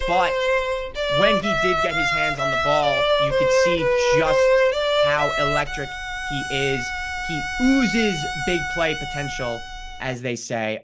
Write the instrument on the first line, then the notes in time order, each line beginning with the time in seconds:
violin
0.00 C5
0.95 D5
1.42 E5
1.89 F5
2.38 E5
2.82 D5
3.30 C5
3.78 B4
4.25 C5
4.72 D5
5.18 E5
5.66 F#5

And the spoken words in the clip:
but when he did get his hands on the ball, you could see just how electric he is. He oozes big play potential, as they say.